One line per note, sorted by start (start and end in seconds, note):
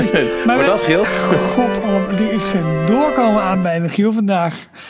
0.00 0.26 D4
0.00 1.02 F4
0.00 0.49 A4
0.00 2.61 D5
0.27 0.53 C4
0.53 1.05 A#3
0.53 1.04 A#4
1.04 1.56 F#3
1.04 2.09 A4
1.04 1.54 C5
1.54 1.82 G3
1.54 1.80 B4
1.82 2.09 A3
1.82 2.09 C5
2.09 2.33 B3
2.09 3.65 G4
2.09 2.62 D5
2.33 2.58 G3
2.58 3.62 C4
2.58 3.65 C5
2.58 3.65 E5